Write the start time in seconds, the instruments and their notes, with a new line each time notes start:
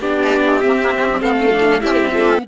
0.00 cello B3, viola D4, violin G4, trumpet D5
0.60 viola C4, cello C4, trumpet E5
1.20 cello A3, violin A4, trumpet F5
1.52 viola D4
1.80 cello C4, viola E4, violin G4, trumpet E5
2.11 viola F4, violin A4